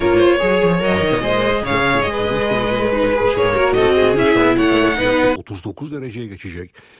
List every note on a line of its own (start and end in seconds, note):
0.00 0.39 A#3
0.00 0.39 F4
0.00 0.17 A#4
0.00 0.80 C#5
0.17 0.37 C5
0.39 0.62 F#3
0.39 0.79 G#4
0.39 1.22 C#5
0.63 0.81 F3
0.79 1.01 F#3
0.79 1.19 A#4
0.79 1.64 D#5
1.01 1.21 D#3
1.22 1.62 G#3
1.22 2.92 G#4
1.22 1.62 C5
1.62 2.02 C#3
1.62 2.11 C#5
1.62 2.01 F5
2.01 3.33 G#3
2.01 2.92 D#5
2.11 3.53 B4
2.92 3.12 D#4
2.92 3.35 B4
3.15 3.55 G#4
3.33 3.74 A#3
3.33 3.73 C#5
3.55 4.16 F#4
3.55 3.74 A#4
3.73 4.16 C4
3.73 3.94 A4
3.73 4.13 D#5
3.95 4.55 G#4
4.16 4.35 C#4
4.16 4.94 E4
4.16 4.56 E5
4.35 4.55 B3
4.56 4.97 A3
4.56 4.97 C#5
4.56 5.36 F#5
4.94 5.36 B3
4.94 5.34 D#4
4.94 5.36 B4